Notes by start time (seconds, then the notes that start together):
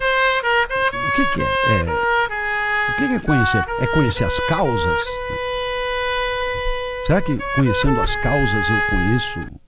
0.00 C5
0.43 A#4
0.69 C5
0.91 C#5
1.38 C5
1.86 A#4
2.29 G#4
3.26 F#4
3.66 A#4
4.15 B4
4.64 A#4
5.05 B4
7.38 C#5
7.64 B4
7.86 A4
8.07 G#4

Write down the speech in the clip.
O que, que é? é? O que, que é conhecer? É conhecer as causas? Né? Será que conhecendo as causas eu conheço